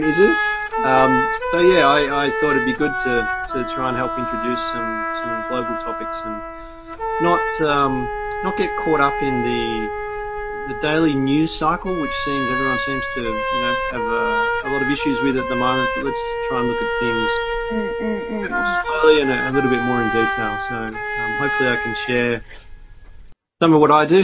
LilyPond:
\new Staff \with { instrumentName = "oboe" } { \time 4/4 \tempo 4 = 86 gis'4 a'4 b'4 a'4 | fis'4 e'2.~ | e'2 a'4 gis'4~ | gis'1~ |
gis'4 cis''2 c''4 | ais'4 gis'8 ais'8 c''4 ais'4~ | ais'2~ ais'8 f'8 ais'8 gis'8 | g'2 gis'2 | }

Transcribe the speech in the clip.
in Izu. Mm-hmm. Um, so yeah, I thought it'd be good to try and help introduce some global topics and not get caught up in the daily news cycle, which seems everyone seems to have a lot of issues with at the moment, but let's try and look at things うんうんう a bit ん more slowly and a, a little bit more in detail. So um, hopefully I can share some of what I do.